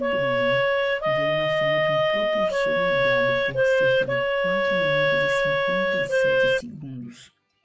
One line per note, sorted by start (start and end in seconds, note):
0.00 1.00 C#5
1.00 2.51 D#5
2.51 3.52 C#5
3.54 4.04 C5
4.07 6.09 C#5
6.09 6.60 C5